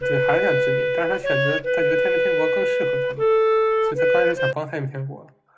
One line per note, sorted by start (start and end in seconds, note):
0.01 1.23 B4
1.23 1.63 C#5
1.64 3.16 B4
3.17 3.95 A4
3.95 4.35 B4
4.36 4.53 C5